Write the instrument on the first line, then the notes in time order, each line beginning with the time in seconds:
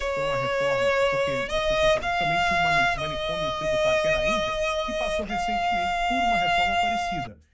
violin
0.00 C#5
1.48 D#5
2.02 F5
2.97 D#5
5.29 F5